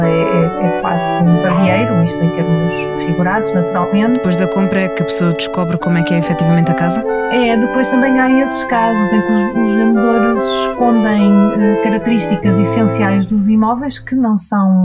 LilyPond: <<
  \new Staff \with { instrumentName = "clarinet" } { \time 4/4 \tempo 4 = 145 a'4. b'8 cis''4 d''8. e''16~ | e''4 d''2. | e''1~ | e''2 fis''4 d''4 |
e''4 fis''4 g''2~ | g''4 a''2 g''4 | f''4 e''4 d''4 e''4 | c''4 b'4 a'2 | }
  \new Staff \with { instrumentName = "flute" } { \time 4/4 e'4 fis'4 g'4 fis'8. g'16 | a'1~ | a'1~ | a'2. g'4~ |
g'4 a'4 b'2 | c''1 | d''4 c''4 b'8 a'8 b'4 | a'4 gis'4 e'2 | }
  \new Staff \with { instrumentName = "horn" } { \time 4/4 cis'4~ cis'16 d'8. e'4 a8 d'8~ | d'8 cis'8 fis'2. | cis'1~ | cis'2 d'2 |
c'2 d'2 | e'4 f'2 g'4~ | g'2 gis'8 a'8 e'4~ | e'4. d'8 c'2 | }
  \new Staff \with { instrumentName = "tuba" } { \time 4/4 a8 gis8 fis4 e4 d4 | a,4 d2 d'4 | a1~ | a2 d'4 b4 |
c'4 a4 g2 | c'4 f4 f'4 e'4 | b4 c'4 f'4 gis4 | a4 e4 a,2 | }
>>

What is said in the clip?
é, é, é, quase um pardieiro, isto em termos figurados, naturalmente. Depois da compra é que a pessoa descobre como é que é efetivamente a casa? É, depois também há esses casos em que os, os vendedores escondem uh, características essenciais dos imóveis que não são